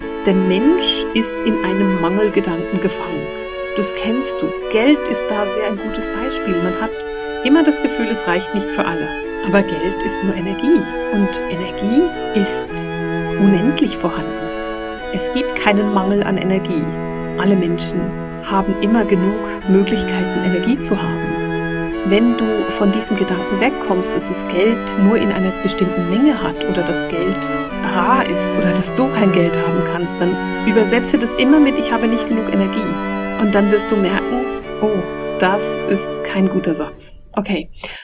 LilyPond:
<<
  \new Staff \with { instrumentName = "violin" } { \time 4/4 \tempo 4 = 52 a'4 b'4 cis''2 | d''4 e''4 fis''4. gis''8 | a''4 gis''4 fis''4 gis''4 | fis''2 e''2~ |
e''4 fis''4 gis''4 fis''4~ | fis''4 e''2 fis''8 e''8 | d''4 e''4 fis''4 d''4 | e''2 d''2 | }
  \new Staff \with { instrumentName = "violin" } { \time 4/4 e'2 a'4 cis''4 | b'4 a'2.~ | a'4 b'4. a'8 gis'4 | cis''4 b'8 fis'8 gis'2 |
b'4 a'4 gis'4 cis''4 | fis'4 b'4 a'2 | b'4 cis''8 b'8 ais'4 fis'4 | b'4 a'8 g'8 fis'2 | }
  \new Staff \with { instrumentName = "viola" } { \time 4/4 cis'4 e'4. fis'4.~ | fis'4 e'4 d'2 | e'2 dis'4 e'4~ | e'4 dis'4 b2 |
e'4 dis'4 e'2 | d'2 cis'4 d'8 cis'8 | b8 d'8 g'4 cis'4 d'4~ | d'4 cis'4 a2 | }
  \new Staff \with { instrumentName = "cello" } { \time 4/4 a4 gis4 a4 ais4 | b4 cis'4 d'2 | cis'4 b4 b,4 e4 | a4 b4 e2 |
gis4 fis4 e4 a4 | b8 a8 g4 a4 d4 | g8 fis8 e4 fis4 b8 a8 | g4 a4 d2 | }
>>